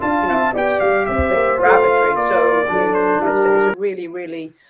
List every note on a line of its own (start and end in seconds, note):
0.00 0.29 D4
0.00 0.54 F4
0.00 0.28 F5
0.00 0.54 A5
0.28 0.53 C4
0.28 0.53 E5
0.53 0.79 B3
0.53 1.57 G4
0.53 1.07 D5
0.53 0.79 G5
0.79 1.07 G3
0.79 1.05 F5
1.05 1.32 C4
1.05 2.15 C5
1.05 1.59 E5
1.32 1.59 A#3
1.57 2.15 A3
1.57 2.65 F4
1.64 2.15 F5
2.15 2.68 A#3
2.15 2.69 A#4
2.15 2.94 D5
2.67 3.20 F#3
2.67 3.74 D4
2.67 3.22 A4
2.94 3.20 C5
3.20 3.74 G3
3.20 3.74 G4
3.20 3.74 A#4